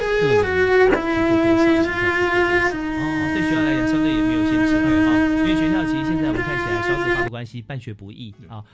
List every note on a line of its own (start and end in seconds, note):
0.00 0.43 G#4
0.43 0.88 F#4
0.94 1.84 E4
1.84 2.70 F4
2.70 6.34 D#4
6.36 7.27 F4